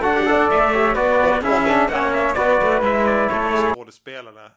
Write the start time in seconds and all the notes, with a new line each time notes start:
0.00 D4 F#4 A4 F#5
0.15 G4
0.25 A4 D5
0.49 A3 E5
0.72 G4 C#5
0.94 B3 F#4 B4 D5
1.41 C#4 E4 G#4 E5
1.67 D4
1.88 A#3 C#4 C#5 F#5
2.13 E5
2.33 B3 F#4 B4 D5
2.61 A3
2.81 G#3 E4 E5
3.05 D5
3.29 A3 A4 C#5
3.54 G#4